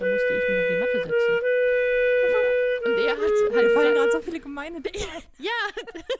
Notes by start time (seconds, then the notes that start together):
0.00 B4
1.08 A#4
1.41 B4
2.80 A#4
3.17 G#4
3.50 A#4